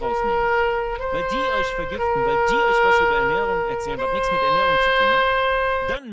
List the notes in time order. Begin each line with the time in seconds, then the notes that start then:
0.00 A#4
0.99 C5
1.98 A#4
3.97 C5